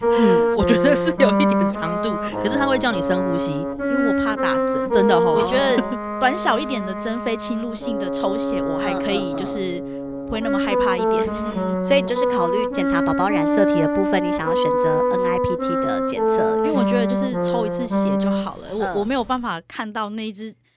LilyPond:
\new Staff \with { instrumentName = "bassoon" } { \time 4/4 \tempo 4 = 104 ais4 f4 g4 gis4 | gis,4 cis4. cis'4 c'8~ | c'8 ais4 gis2~ gis8~ | gis4. cis2~ cis8~ |
cis2 cis'8 b8 a8 gis8 | fis4 b4 cis'4 d'4~ | d'4 b2 c'4 | a4 g4 f4 g4 | }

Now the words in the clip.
嗯，我觉得是有一点长度。可是他会叫你深呼吸，因为我怕打针，真的哈。我觉得短小一点的针，非侵入性的抽血，我还可以，就是不会那么害怕一点。嗯， 所以你就是考虑检查宝宝染色体的部分，你想要选择 NIPT 的检测，因为我觉得就是抽一次血就好了。我我没有办法看到那一只。